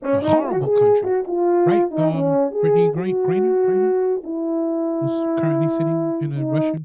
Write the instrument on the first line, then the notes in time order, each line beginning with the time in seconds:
horn
0.02 C#4
0.22 D#4
0.46 F4 F#4
0.63 G#4
1.03 F#4
1.27 F4
1.90 D#4
2.11 C#4
2.51 G#4
2.95 F#4
4.23 E4
6.35 D#4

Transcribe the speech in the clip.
the horrible country, right? Um, Brittney Grainer, Griner, who's currently sitting in a Russian